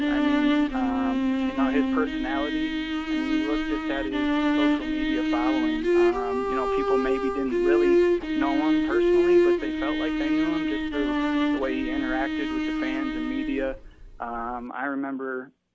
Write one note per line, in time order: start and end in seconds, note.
0.00 0.68 D4
0.70 2.06 C4
2.06 4.11 D#4
4.11 4.79 D4
4.80 5.83 D#4
5.83 6.12 F4
6.12 7.49 G4
7.51 8.19 F4
8.23 8.90 D#4
8.90 9.58 F4
9.58 10.91 D#4
10.91 11.59 D4
11.62 13.66 D#4